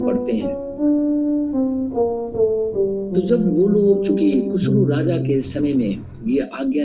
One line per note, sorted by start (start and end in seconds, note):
0.00 0.38 B3
0.40 0.77 C#4
0.77 1.52 D4
1.52 1.91 C4
1.93 2.32 A#3
2.34 2.72 A3
2.73 3.10 G3
3.10 3.85 F3
3.85 4.62 G3
4.62 5.38 C3